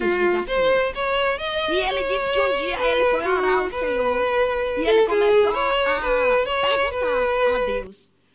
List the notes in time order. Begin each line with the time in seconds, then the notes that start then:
0.00 F4
0.47 C5
0.95 C#5
1.38 D#5
1.88 C#5
2.76 B4
3.24 F#4
3.71 B4
4.85 A4
5.09 G#4
5.54 C#5
6.02 B4
6.45 C#5
6.91 B4